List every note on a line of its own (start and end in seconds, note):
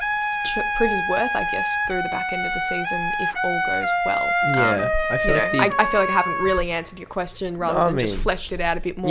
0.00 1.90 G#5
1.90 2.84 F#5
2.84 3.32 G#5
3.35 3.82 F#5
3.82 4.77 F5
4.78 5.69 D#5
5.69 6.65 C#5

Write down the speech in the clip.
tr- prove his worth, I guess, through the back end of the season if all goes well. Yeah, Um, I feel you know, like the I, I feel like I haven't really answered your question rather I than just fleshed it out a bit more.